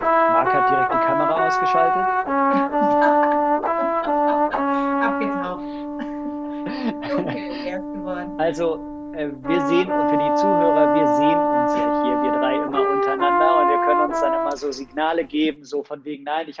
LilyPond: \new Staff \with { instrumentName = "trombone" } { \time 4/4 \tempo 4 = 132 e'4 fis'4 e'4 fis'4~ | fis'4 cis'4 d'2 | e'4 d'4 cis'2 | d'1~ |
d'1~ | d'8. cis'4 d'2~ d'16~ | d'1 | g'4 f'2 e'4 | }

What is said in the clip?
Marc hat direkt die Kamera ausgeschaltet. Abgetaucht. Dunkel wäre es geworden. Also wir sehen und für die Zuhörer, wir sehen uns ja hier, wir drei immer untereinander und wir können uns dann immer so Signale geben, so von wegen, nein, ich